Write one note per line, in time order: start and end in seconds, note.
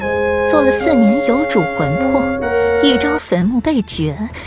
0.00 0.80 G#3
0.00 2.41 G#4
0.00 0.80 C5
0.00 0.80 G#5
0.80 1.97 C#4
0.80 3.19 C#5
0.80 2.40 F5
1.97 2.37 C4
2.40 3.19 A#3
2.40 3.19 A#4
2.40 3.19 F#5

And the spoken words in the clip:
做了四年有主魂魄。一朝坟墓被掘，